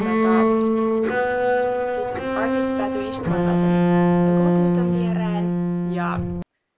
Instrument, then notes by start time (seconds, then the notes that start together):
double bass
0.00 A3
1.10 B3
2.17 C4
3.25 F3